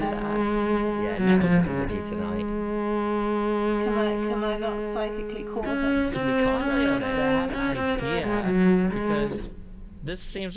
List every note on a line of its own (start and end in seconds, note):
0.00 1.17 G#3
1.17 1.40 F#3
1.41 1.64 F3
1.65 1.87 C#3
1.87 5.62 G#3
5.65 6.12 C#4
6.14 6.60 C4
6.60 7.01 C#4
7.01 7.48 C4
7.53 7.75 C#4
7.75 7.99 C4
7.99 8.22 A#3
8.22 8.44 G#3
8.44 8.90 F#3
8.90 9.37 G#3